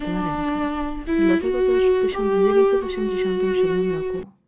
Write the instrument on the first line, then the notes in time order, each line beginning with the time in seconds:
viola
0.00 D4
1.07 E4
1.41 F#4
2.13 G4
2.81 F#4